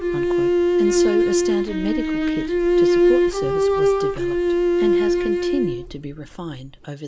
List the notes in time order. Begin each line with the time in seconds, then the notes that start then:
0.00 F4
1.67 D#4
2.48 F4
3.32 G4
4.17 F4